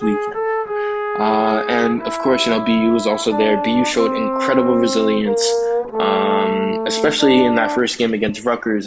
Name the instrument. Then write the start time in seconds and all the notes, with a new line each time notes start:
trombone
0.00 G#4
0.33 A4
0.66 G#4
1.97 E4
3.30 D4
3.94 C4
5.23 A#3
5.88 A3
7.17 D4